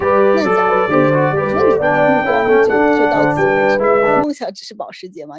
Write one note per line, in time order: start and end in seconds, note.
0.00 0.43 G3
0.00 0.44 G4
0.00 0.44 B4
0.00 1.79 D5
0.43 0.88 F#3
0.43 0.66 A4
0.43 0.89 A4
0.68 0.90 B4
0.88 1.31 D3
0.88 1.13 G4
0.88 1.35 C5
1.13 1.35 F#4
1.31 1.53 G3
1.31 1.80 G4
1.37 1.58 B4
1.58 1.79 A3
1.58 1.77 C5
1.77 2.21 B3
1.77 2.25 D4
1.77 2.22 D5
1.77 2.68 G5
2.21 2.44 C#4
2.21 2.48 E4
2.21 3.14 A4
2.46 2.68 A3
2.46 2.68 C#4
2.68 3.78 D4
2.68 3.13 D4
2.68 3.35 F#5
3.13 3.36 D3
3.13 3.36 C5
3.36 3.78 G3
3.36 4.24 B4
3.36 3.80 G5
3.78 4.23 G#3
3.78 4.01 E4
3.78 4.24 E5
4.05 4.24 D4